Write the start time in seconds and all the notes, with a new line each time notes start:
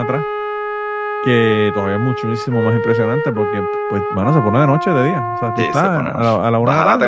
0.00 G#4
2.50 A#4
3.34 G#4
4.20 F4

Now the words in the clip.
atrás, que todavía es muchísimo más impresionante porque, pues, mano, se pone de noche, de día. O sea, tú Sí, se estás pone a la, a la una Baja la y-